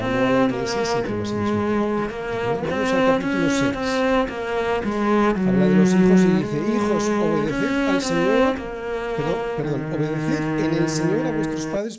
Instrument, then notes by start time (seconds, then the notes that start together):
cello
0.00 C4
0.50 A#3
1.07 G#3
2.09 A#3
2.70 C4
3.20 C#4
3.74 C4
4.28 A#3
4.84 G#3
5.35 F#3
6.41 G#3
7.49 C#4
8.02 C4
8.57 A#3
9.63 D#3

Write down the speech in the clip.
amó a la iglesia y se entregó a sí mismo por ella. Vamos al capítulo 6. Habla de los hijos y dice, hijos, obedeced al Señor, perdón, perdón obedeced en el Señor a vuestros padres